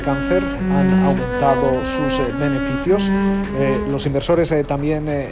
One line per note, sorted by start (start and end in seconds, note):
0.00 0.58 C#4
0.59 1.16 F#3
1.18 1.73 B3
1.73 2.29 C4
2.29 2.87 C#4
2.87 3.45 G3
3.46 4.03 G#3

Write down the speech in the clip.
cáncer, han aumentado sus beneficios. los inversores también